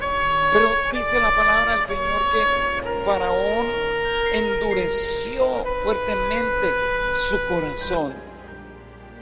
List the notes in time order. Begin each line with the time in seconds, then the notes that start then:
0.00 C#5
0.94 D5
1.88 C#5
2.84 A#4
5.64 B4